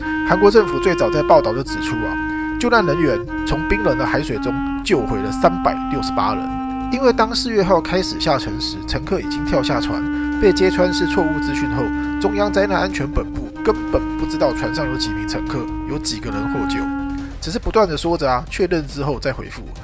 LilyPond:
\new Staff \with { instrumentName = "clarinet" } { \time 4/4 \tempo 4 = 111 dis'4 f'2 dis'4~ | dis'4 f'4 dis'2 | cis'4 c'2.~ | c'2 dis'2~ |
dis'4 d'2.~ | d'1~ | d'4 dis'2.~ | dis'2 cis'2 | }